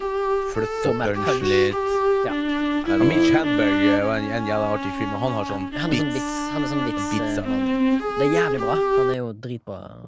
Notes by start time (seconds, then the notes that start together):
0.00 G4
0.54 A4
1.14 G4
1.41 F#4
1.71 G4
2.28 D4
2.85 E4
3.43 D4
3.99 C#4
5.71 D4
7.44 C4
7.99 G#4
8.58 G4